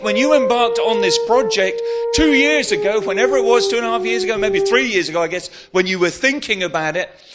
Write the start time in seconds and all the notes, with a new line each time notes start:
0.00 C5
0.54 A#4
1.30 A4
1.60 A#4
2.67 G#4
2.95 G4
3.80 F#4
4.33 G4